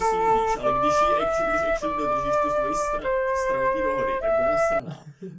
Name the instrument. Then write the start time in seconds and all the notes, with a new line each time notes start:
flute
0.00 A4
0.62 D5
1.19 E5
1.80 D5
3.03 C5
4.21 E5